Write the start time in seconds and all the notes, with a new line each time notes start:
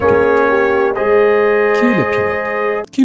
0.00 A#3 C#4 G#4 C#5
0.49 G4
0.94 G#3 G#4 C5 D#5